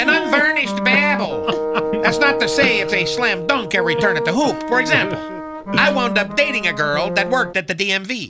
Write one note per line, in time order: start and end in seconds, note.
0.00 0.62 D#4
0.63 1.26 G3
1.28 3.74 D#3
3.74 4.37 A#3
4.38 5.63 D#4
5.65 6.27 G3
6.27 6.89 G#3
6.91 7.53 F3